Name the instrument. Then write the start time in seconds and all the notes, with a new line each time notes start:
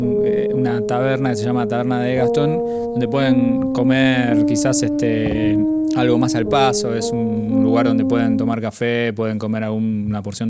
tuba
0.00 G#3
2.15 A#3
3.19 C4
4.27 D4
5.34 D#4
6.44 G#3
6.97 A#3
7.49 C4